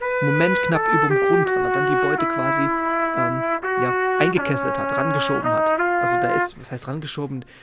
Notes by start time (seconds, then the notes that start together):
0.00 B4
0.74 A4
1.10 G4
1.45 F#4
2.18 E4
3.62 F#4
4.37 C#4
5.43 D#4
5.78 F4